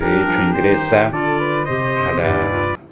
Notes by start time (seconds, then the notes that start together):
0.00 G3 D4 G4 A#4
0.26 F3
0.53 D#3 D#4 C5
1.11 D3 F4 A4 D5
1.39 B4
1.64 C3 G4 C5 D#5
2.22 G2 B4 D5
2.50 F4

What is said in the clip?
De hecho, ingresa a la